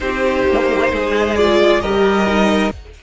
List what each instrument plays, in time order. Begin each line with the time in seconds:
0.00 cello C4, viola D#4, violin G4 C5
0.47 cello A#3
0.92 cello G#3, violin G#4
1.35 viola F4, violin D5
1.80 cello G3, viola G4, violin A#4 D#5
2.27 viola D#4